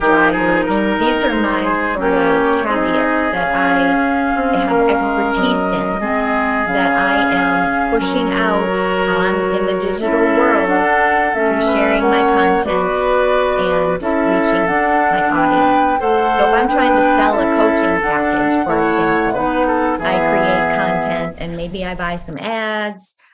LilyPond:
<<
  \new Staff \with { instrumentName = "flute" } { \time 4/4 \tempo 4 = 90 ais'2 c''4 cis''4 | dis''4 f''2. | dis''2 f''2 | cis''2. e''4 |
fis''4 e''4 fis''4 d''4~ | d''4 e''4 fis''4 g''4 | fis''4 g''4 e''4 fis''4~ | fis''2 e''2 | }
  \new Staff \with { instrumentName = "oboe" } { \time 4/4 g'8 gis'8 ais'4. gis'8 g'4 | gis'2. ais'4~ | ais'4 gis'2. | ais'2. a'4~ |
a'4. b'8 cis''4 b'4~ | b'4 a'2 b'4 | c''4 b'4 a'2 | cis''4 b'8 a'8 gis'2 | }
  \new Staff \with { instrumentName = "clarinet" } { \time 4/4 dis'2. cis'4 | dis'4 cis'2.~ | cis'4 c'4 cis'2~ | cis'4 fis'2 e'4 |
d'4 cis'2 fis'4~ | fis'4 e'4 d'2 | a'4 d'4 e'4 d'4 | e'4 dis'4 b2 | }
  \new Staff \with { instrumentName = "bassoon" } { \time 4/4 dis8 f8 g8 dis8 gis4 ais4 | c'4 cis'4. c'8 ais8 gis8 | fis4 gis4 cis2 | fis2. cis'4 |
d'4 a4 ais4 b4~ | b4 cis'4 d'4 b4 | a4 b4 cis'4 d'4 | a4 b4 e2 | }
>>